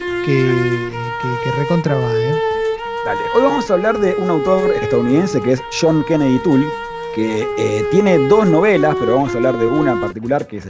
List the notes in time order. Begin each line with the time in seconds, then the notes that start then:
0.00 F4
0.91 A#4
1.85 A4
2.77 A#4
3.68 G#4
5.56 A#4
7.38 G#4
8.74 F#4
9.25 F4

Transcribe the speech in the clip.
que, que, recontra va. ¿eh? Dale, hoy vamos a hablar de un autor estadounidense que es John Kennedy Toole, que eh, tiene dos novelas, pero vamos a hablar de una en particular que se